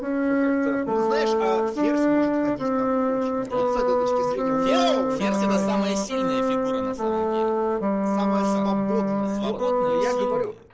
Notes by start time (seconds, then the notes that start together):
0.00 C#4
0.85 A3
1.75 D4
2.58 C4
3.49 B3
4.36 C4
5.19 G3
6.08 C4
6.97 A3
7.80 G3
9.57 B3